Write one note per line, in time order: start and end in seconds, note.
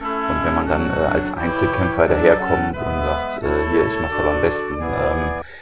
0.00 0.32 A3
0.00 1.02 C#4
0.00 0.65 E4
0.00 1.37 A4
0.32 0.66 G#3
0.65 1.33 F#4
0.72 1.40 F#3
1.03 1.36 D4
1.35 2.05 E3
1.35 2.03 E4
1.35 2.03 G4
1.35 2.05 C#5
2.03 2.73 F#3
2.03 2.37 D4
2.03 2.72 A4
2.03 2.38 D5
2.38 2.73 C#4
2.38 2.72 F#5
2.72 3.40 G#3
2.72 3.40 B3
2.72 3.40 B4
2.72 3.42 E5
3.40 4.08 A3
3.40 4.08 E4
3.40 4.78 A4
3.40 4.09 C#5
4.08 4.77 D3
4.08 4.76 F#4
4.08 5.42 D5
4.77 5.42 E3
4.77 5.42 B3
4.77 5.42 G#4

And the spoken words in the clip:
Und wenn man dann äh, als Einzelkämpfer daherkommt und sagt, äh, hier, ich mach's aber am besten, ähm,